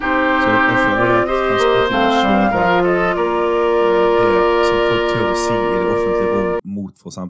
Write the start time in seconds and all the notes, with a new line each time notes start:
0.00 C4 D#4 G4 C5
0.95 F4 D5
1.25 G4 C5 D#5
1.58 A#3
1.88 A3 C4 F5
2.22 G3
2.50 F3 F4 A#4
2.83 A4 D#5
3.15 A#3 A#4 D5